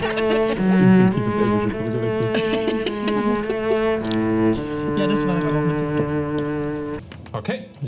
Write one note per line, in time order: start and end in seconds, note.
0.00 0.56 A3
0.58 1.11 F#3
1.11 1.69 G#3
1.72 2.86 A3
2.86 3.44 G#3
3.44 4.01 A3
4.01 4.56 A2
4.56 6.99 D3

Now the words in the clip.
So, Instinktiv ins Elfische zurückgewechselt. Ja, das war dann aber auch mit Zug. Okay,